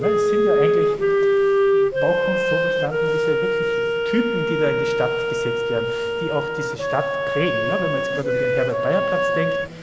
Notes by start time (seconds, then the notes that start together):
0.00 G#4
0.98 G4
1.91 C5
2.89 A#4
6.78 C#5
8.23 B4
8.70 C#5